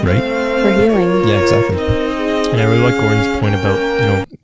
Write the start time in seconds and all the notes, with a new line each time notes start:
0.00 A3 C4 C5
0.06 F5
0.88 A#3 F4 A#4 C#5
1.73 C4 D#4 D#5
2.15 G#4
2.56 C#4 F5
3.43 A#3 A#4 G5